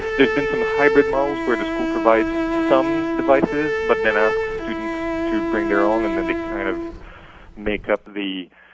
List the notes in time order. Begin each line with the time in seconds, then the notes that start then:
0.00 A4
1.13 E4
3.45 A4
4.58 E4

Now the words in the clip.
There's been some hybrid models where the school provides some devices, but then asks students to bring their own, and then they kind of make up the